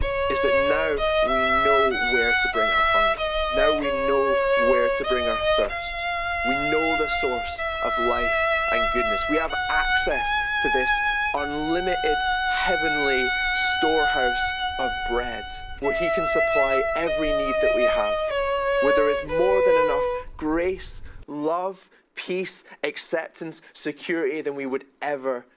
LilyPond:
\new Staff \with { instrumentName = "violin" } { \time 4/4 \tempo 4 = 95 cis''4. dis''8 e''4 fis''4 | e''4 dis''4 cis''2 | dis''4 f''2. | e''2. fis''4 |
gis''2 fis''2~ | fis''1~ | fis''4 e''2 dis''4~ | dis''4 cis''4. b'4. | }